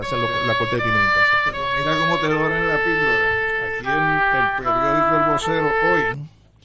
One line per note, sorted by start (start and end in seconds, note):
0.01 0.77 C#5
0.77 1.52 D5
1.52 2.29 C#5
2.29 3.83 A4
3.84 4.60 G4
4.64 5.41 E4
5.41 6.14 A4